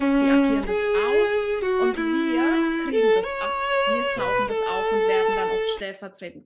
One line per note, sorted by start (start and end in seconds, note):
0.00 0.64 C#4
0.66 1.62 G#4
1.62 1.94 F#4
1.95 2.91 E4
2.91 3.23 A4
3.23 4.18 C#5
4.18 4.48 B4
4.48 5.77 A4